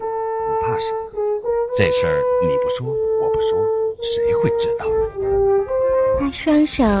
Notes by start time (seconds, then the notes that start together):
0.00 A4
1.13 G#4
1.43 A#4
1.69 B4
2.83 A4
3.99 A#4
4.81 A4
5.13 G4
5.66 C5